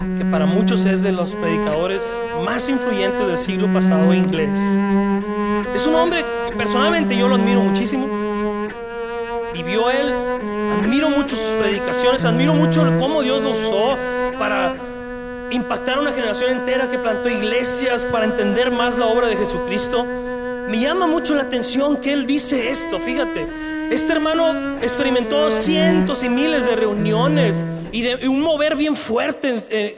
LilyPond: \new Staff \with { instrumentName = "cello" } { \time 4/4 \tempo 4 = 69 fis4. gis8 ais4 b4 | fis4 g4 gis8 b8 ais8 gis8 | g4 gis4 ais4 b4 | gis8 cis'8 a8 b8 e4 a4 |
b8 c'8 b2.~ | b1~ | b2 e'4 dis'4 | cis'8 b8 a8 fis8 b4 e4 | }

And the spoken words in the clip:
que para muchos es de los predicadores más influyentes del siglo pasado inglés. Es un hombre, personalmente yo lo admiro muchísimo. Vivió él, admiro mucho sus predicaciones, admiro mucho cómo Dios lo usó para impactar a una generación entera que plantó iglesias, para entender más la obra de Jesucristo. Me llama mucho la atención que él dice esto, fíjate. Este hermano experimentó cientos y miles de reuniones y de un mover bien fuerte eh,